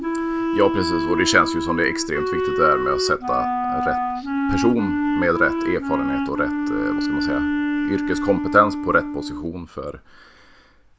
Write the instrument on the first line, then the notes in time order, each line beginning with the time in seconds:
clarinet
0.00 E4
2.11 F#4
3.18 B3
4.22 C#4
4.74 D4
5.31 E4
5.77 C#4
6.31 D4